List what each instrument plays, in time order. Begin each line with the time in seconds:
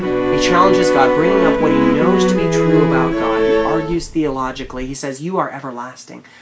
0.00 cello B2, viola D4, violin F#4 B4
0.81 cello B3
1.19 cello A3, viola C#4
1.58 cello G#3, viola B3, violin E4
1.99 cello F#3, violin F#4
2.34 cello E3, viola E4, violin G#4
3.11 cello A3, violin A4 C#5